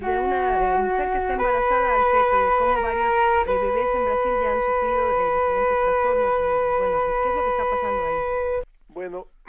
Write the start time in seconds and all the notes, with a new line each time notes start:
0.01 F#4
1.38 B4
2.75 A#4
3.45 B4